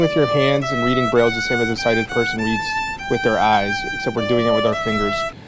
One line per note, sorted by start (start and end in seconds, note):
0.00 0.59 D5
0.62 1.15 E5
1.15 1.74 F#5
1.77 2.07 G5
2.08 2.38 F#5
2.38 2.97 A5
2.98 4.16 G5
4.16 4.72 D5
4.72 5.31 E5